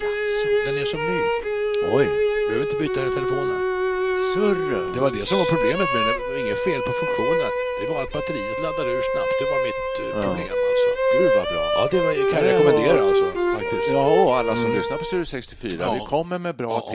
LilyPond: \new Staff \with { instrumentName = "violin" } { \time 4/4 \tempo 4 = 126 gis'2 ais'4 gis'4~ | gis'2 fis'2~ | fis'2. b'4 | cis''4 b'2.~ |
b'4 c''2.~ | c''2 b'4 c''4 | d''4 c''8 g'8 a'4 g'4 | f'8 ais'4 a'8 ais'2 | }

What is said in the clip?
Jaså. Den är som ny. Oj. Behöver inte byta hela telefonen. surr. Det var det som var problemet med den. Det var inget fel på funktionen. Det var att batteriet laddade ur snabbt. Det var mitt eh, problem alltså. Gud vad bra. Ja, det var, kan jag rekommendera var- alltså, faktiskt. Ja, och alla som lyssnar på Studio 64. Ja. Vi kommer med bra Ja.